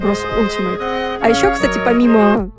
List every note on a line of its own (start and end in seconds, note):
0.00 0.78 G#3
0.00 1.60 G#4
0.00 0.79 C5
0.00 0.79 D#5
0.78 1.18 C4
0.78 1.19 D#5
0.78 1.19 F#5
1.19 1.59 C#4
1.19 2.00 C#5
1.19 1.58 F5
1.58 1.99 F#3
1.58 2.00 A#4
1.58 2.37 D#5
1.99 2.37 G#3
1.99 2.17 G#4
1.99 2.37 C5
2.17 2.37 F#4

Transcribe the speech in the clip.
Bros. Ultimate. А еще, кстати, помимо